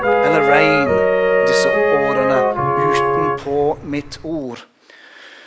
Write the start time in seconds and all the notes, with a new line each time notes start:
0.00 G#3 G#4 B4 F5
0.44 C#5
0.86 F#3 A#4 D#5
1.72 G#3 G#4
2.13 C5
2.34 F#4
2.54 C#3 F4 G#4 C#5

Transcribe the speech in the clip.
eller regn disse årene utenpå mitt ord.